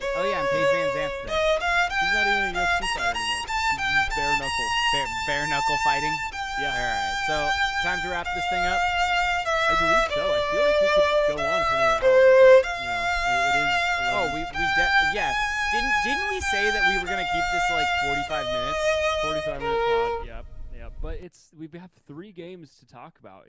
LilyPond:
\new Staff \with { instrumentName = "violin" } { \time 4/4 \tempo 4 = 95 cis''2 dis''8 f''8 g''4 | f''8 ais''16 f''16 ais''8 a''8 g''8 a''8 ais''4 | a''2 g''2~ | g''4 f''2 e''4 |
d''2 e''4 c''4 | f''2. g''4 | gis''2 g''4 f''4~ | f''4 dis''2 ais'4 | }